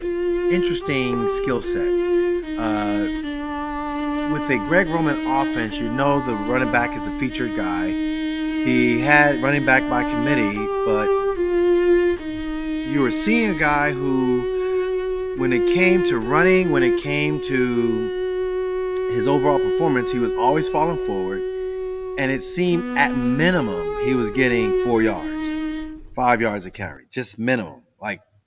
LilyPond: \new Staff \with { instrumentName = "viola" } { \time 4/4 \tempo 4 = 74 f'4 g'4 f'4 dis'4 | d'2 dis'4 d'4~ | d'4 dis'2. | d'4 g'4 f'4 dis'4~ |
dis'4 fis'2 f'4 | fis'8 f'8 fis'2.~ | fis'1 | b4 gis'4 fis'8. e'16 dis'4 | }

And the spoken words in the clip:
interesting skill set. Uh, with a Greg Roman offense, you know the running back is a featured guy. He had running back by committee, but you were seeing a guy who when it came to running, when it came to his overall performance, he was always falling forward. And it seemed at minimum he was getting four yards, five yards a carry, just minimum, like